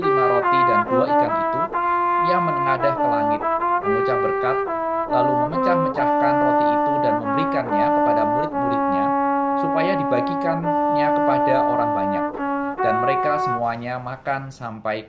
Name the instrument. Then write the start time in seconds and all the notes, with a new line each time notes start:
trombone
0.01 G4
0.43 F4
0.86 C4
1.06 D4
1.27 E4
1.73 F4
2.79 E4
2.97 D4
3.41 E4
3.60 F4
3.82 G4
4.67 E4
5.08 D4
5.52 C4
5.97 D4
7.22 C#4
7.69 D4
8.50 C#4
10.63 D4
12.37 C#4
12.77 F#4